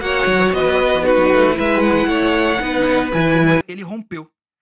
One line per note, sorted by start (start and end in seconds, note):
0.00 0.26 A#3
0.00 1.02 F#4
0.00 0.55 C#5
0.00 0.52 F#5
0.26 0.52 F#3
0.52 1.29 B3
0.52 1.03 B4
0.52 1.04 D#5
1.02 1.53 D#4
1.02 1.55 F#4
1.02 1.56 B4
1.32 1.58 A3
1.53 2.56 E4
1.53 2.07 B4
1.59 2.06 G#3
1.59 1.80 E5
1.80 3.09 F#5
2.06 2.58 A3
2.06 2.61 C#5
2.59 3.12 B3
2.59 3.11 D#4
2.59 3.61 B4
3.12 3.61 E3
3.12 3.61 E4
3.12 3.61 G#5